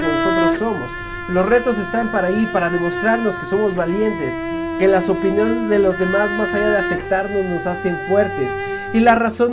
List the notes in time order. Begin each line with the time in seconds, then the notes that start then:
0.00 E4
0.56 F4
3.78 E4
5.90 F4
7.00 G4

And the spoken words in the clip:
que nosotros somos. Los retos están para ahí, para demostrarnos que somos valientes, que las opiniones de los demás, más allá de afectarnos, nos hacen fuertes. Y la razón